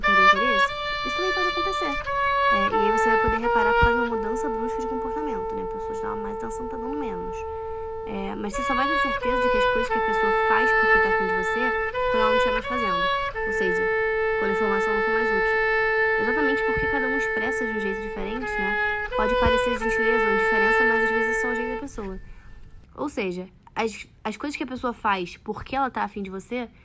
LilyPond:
\new Staff \with { instrumentName = "oboe" } { \time 4/4 \tempo 4 = 88 d''8 cis''8 d''2 cis''4 | a'4 ais'4 a'2~ | a'1~ | a'8 cis''4 b'4 a'4.~ |
a'4. b'4 cis''4 a'8~ | a'1~ | a'2. gis'4 | b'4 a'2. | }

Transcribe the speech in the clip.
perder interesse? Isso também pode acontecer. É, e aí você vai poder reparar por causa de uma mudança brusca de comportamento, né? A pessoa dá mais atenção, tá dando menos. É, mas você só vai ter certeza de que as coisas que a pessoa faz porque tá afim de você quando ela não estiver mais fazendo. Ou seja, quando a informação não for mais útil. Exatamente porque cada um expressa de um jeito diferente, né? Pode parecer gentileza ou indiferença, mas às vezes é só o jeito da pessoa. Ou seja, as, as coisas que a pessoa faz porque ela tá afim de você